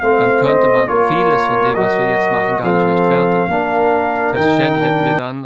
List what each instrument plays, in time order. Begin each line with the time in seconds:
0.00 tuba A3, trombone C4, horn C5, trumpet F5
0.46 trumpet D#5
0.87 tuba A#3, trombone F4, horn A#4, trumpet C#5
1.74 tuba F#3, trombone F#4, trumpet D#5
2.62 tuba F3, trombone C4, horn A4, trumpet F5
3.47 tuba A#3, trombone D4, horn A#4
4.35 tuba D#3, trombone D#4, trumpet G5
4.79 trombone D4